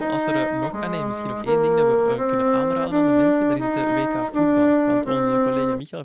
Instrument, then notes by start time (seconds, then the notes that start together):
bassoon
0.00 D#4
0.72 G#3
1.45 A#3
2.17 C4
2.90 D4
3.59 D#4
4.33 D4
5.05 C4